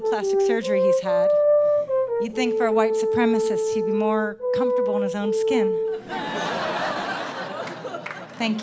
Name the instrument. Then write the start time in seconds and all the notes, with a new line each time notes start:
horn
0.00 A4
0.18 G4
0.61 C5
1.03 D5
1.87 C5
2.08 A#4
2.33 A4
4.39 B4
5.20 A4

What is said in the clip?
plastic surgery he's had. You'd think for a white supremacist, he'd be more comfortable in his own skin. Thank